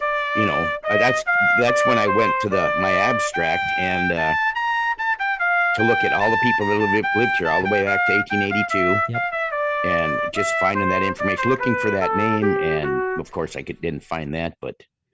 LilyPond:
\new Staff \with { instrumentName = "trumpet" } { \time 4/4 \tempo 4 = 145 d''2 dis''4 f''4 | d''4 c''4 d''2 | g''2 a''4 ais''4 | a''8 g''8 f''4 g''4 a''4 |
ais''8 a''8 g''4 a''8 g''8 f''4 | g''8 f''8 e''4 f''8 e''8 d''4~ | d''4 e''4 c''4 d''8 c''8 | b'4 a'4 g'4 fis'4 | }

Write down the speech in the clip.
you know, I, that's that's when I went to the my abstract and uh, to look at all the people that lived lived here all the way back to 1882. Yep. And just finding that information, looking for that name, and of course, I could, didn't find that, but